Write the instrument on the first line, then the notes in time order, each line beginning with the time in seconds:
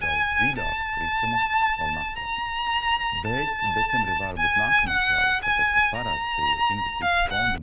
violin
0.00 G#5
0.56 A5
2.15 A#5
3.23 A5
4.36 G#5
4.86 F#5
5.42 G#5
5.94 A#5
7.01 F5
7.30 F#5